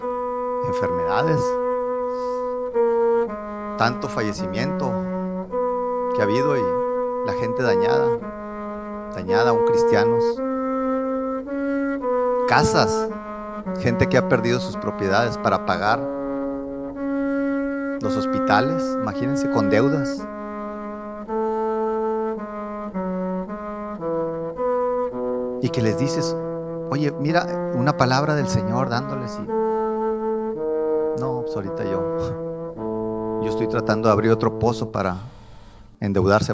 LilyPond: \new Staff \with { instrumentName = "bassoon" } { \time 4/4 \tempo 4 = 55 b2~ b8 ais8 gis4 | fis4 b2 ais8 gis8~ | gis8 ais4 c'4 cis'8 b8 a8 | gis8 fis4 gis4 cis4 cis'8~ |
cis'8 c'4 cis'4 gis4 a8~ | a8 gis8 fis8 gis8 e8 b8 b,8 e8~ | e4 f4 fis8 gis8 a4 | dis4 e4 a,2 | }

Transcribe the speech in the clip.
enfermedades, tanto fallecimiento que ha habido y la gente dañada, dañada aún cristianos, casas, gente que ha perdido sus propiedades para pagar los hospitales, imagínense, con deudas. Y que les dices, oye, mira, una palabra del Señor dándoles y... No, pues ahorita yo. Yo estoy tratando de abrir otro pozo para endeudarse